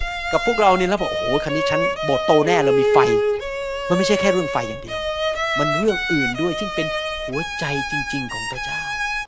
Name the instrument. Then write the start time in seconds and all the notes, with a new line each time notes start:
violin
0.00 F5
0.97 D#5
1.48 C#5
1.96 D#5
2.44 G#4
3.39 C#5
4.88 D#5
5.35 E5
5.88 F#5
6.34 D#5
7.33 G#5
8.29 A#5
8.55 G#5